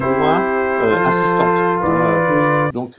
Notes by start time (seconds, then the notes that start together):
0.00 C4 E4 G4 C5
0.90 F3 F4 A4
1.80 E3 B4 D5
2.27 D3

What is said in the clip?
moins euh, insistante. Hein. Donc,